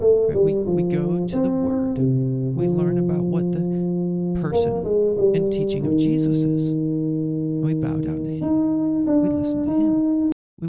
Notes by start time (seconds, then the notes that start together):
0.00 A3
0.33 G3
0.66 F3
1.33 C4
1.96 C3
2.56 F3
4.51 A#3
4.84 G#3
5.17 G3
5.83 D#3
8.41 D#4
9.06 D4
9.66 D#4